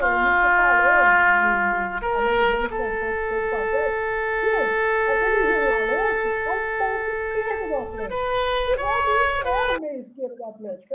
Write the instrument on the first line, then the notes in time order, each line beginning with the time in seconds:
oboe
0.00 F4
2.01 A#4
2.70 A4
8.09 B4
8.77 C#5
9.44 B4